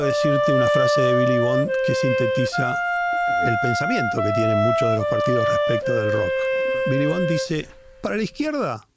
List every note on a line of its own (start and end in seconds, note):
0.00 1.66 D5
1.66 2.49 C5
2.51 4.15 F5
4.15 4.98 E5
4.98 5.81 D5
5.82 7.48 C5